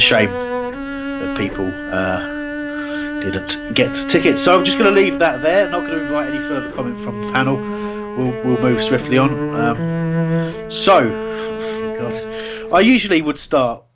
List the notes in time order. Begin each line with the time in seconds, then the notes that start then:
0.00 B3
0.73 C#4
1.52 D4
3.74 C#4
5.21 D4
6.76 G#3
8.25 A3
9.00 D3
9.77 E3
10.51 A3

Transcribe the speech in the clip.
shame that people uh, didn't get tickets. So I'm just going to leave that there. Not going to invite any further comment from the panel. We'll we'll move swiftly on. Um, so, oh God, I usually would start